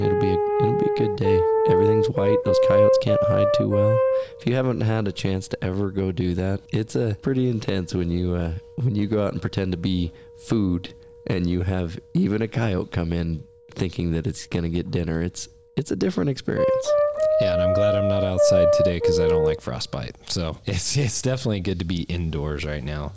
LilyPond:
\new Staff \with { instrumentName = "horn" } { \time 4/4 \tempo 4 = 98 gis'2 a'4. b'8 | c''4 d''4 c''4 ais'4~ | ais'1~ | ais'1~ |
ais'1~ | ais'1~ | ais'2. c''8 d''8 | dis''2 d''4 ais'4 | }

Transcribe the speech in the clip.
It'll be a it'll be a good day. Everything's white. Those coyotes can't hide too well. If you haven't had a chance to ever go do that, it's a pretty intense when you uh, when you go out and pretend to be food and you have even a coyote come in thinking that it's going to get dinner. It's it's a different experience. Yeah, and I'm glad I'm not outside today because I don't like frostbite. So it's it's definitely good to be indoors right now.